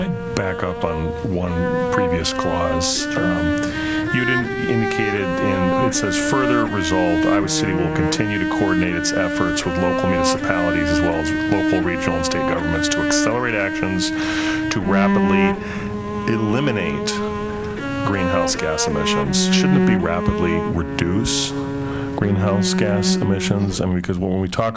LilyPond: \new Staff \with { instrumentName = "cello" } { \time 4/4 \tempo 4 = 81 ais2 b4 c'4 | d'4 dis'8 f'8 g'4 c'4 | d'4 dis'4 dis4 dis'4 | d'4 c'4 d'4 dis'4 |
c'4 d'4 dis'2 | g4 gis2. | cis'8 c'8 ais8 gis8 fis4 gis4 | cis2 fis2 | }